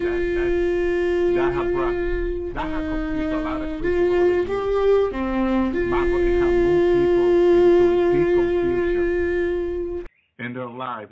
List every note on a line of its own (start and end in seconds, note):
0.00 2.55 F4
2.55 3.82 D#4
3.82 4.46 F4
4.47 5.11 G4
5.11 5.73 C4
5.73 10.04 F4